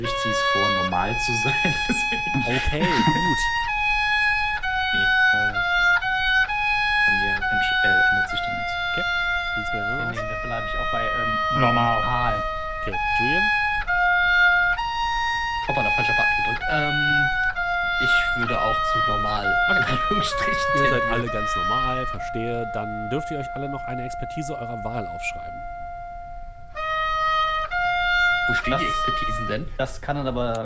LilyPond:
\new Staff \with { instrumentName = "oboe" } { \time 4/4 \tempo 4 = 65 cis''4 gis''2 ais''4 | gis''4 fis''4 f''8 fis''8 gis''4 | fis''4 f''2 dis''4~ | dis''2 gis''4 f''4 |
ais''4 gis''4 fis''4 f''4 | dis''4 f''8 dis''8 cis''4 dis''4 | f''1~ | f''4 dis''4 f''4 dis''4 | }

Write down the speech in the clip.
ich ziehe es vor, normal zu sein. Deswegen. Okay, gut. Nee, äh, bei mir entsch- äh, ändert sich dann nichts. Okay. Wie sieht es bei den anderen Nee, aus? nee, da bleibe ich auch bei ähm, Normal. normal. Okay, Julian? Hoppala, falscher Button gedrückt. Ähm, ich würde auch zu normal. Okay. In Anführungsstrichen. Ihr seid alle ganz normal, verstehe. Dann dürft ihr euch alle noch eine Expertise eurer Wahl aufschreiben. Wo stehen die Das- Expertisen denn? Das kann dann aber.